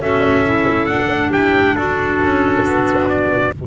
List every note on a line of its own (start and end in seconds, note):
0.00 0.87 C#4
0.00 0.45 F#4
0.00 1.29 A4
0.00 0.86 E5
0.45 0.89 E4
0.86 1.31 D4
0.86 3.52 D4
0.86 1.30 F#5
1.29 1.76 E4
1.29 1.74 G4
1.29 1.75 G5
1.75 2.20 D4
1.75 3.52 F#4
1.75 3.08 A4
2.23 2.65 C#4
2.65 3.52 B3
3.08 3.52 D5